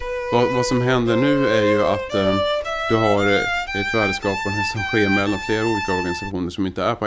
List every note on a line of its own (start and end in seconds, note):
0.00 1.03 B4
1.05 2.09 C5
2.09 2.62 D5
2.65 3.17 E5
3.17 3.67 F5
3.67 4.19 G5
4.22 4.74 A5
4.76 5.25 G5
5.25 6.31 A5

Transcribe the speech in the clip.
Vad, vad som händer nu är ju att eh, du har eh, ett värdeskapande som sker mellan flera olika organisationer som inte är på